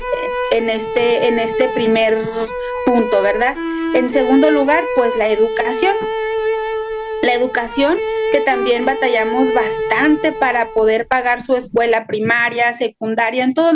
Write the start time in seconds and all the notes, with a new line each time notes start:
0.00 B4
0.58 A4
2.46 B4
3.55 E4
4.12 A4
4.66 B4
5.21 A4
7.66 A#4
7.94 A4
8.50 G4
8.73 A4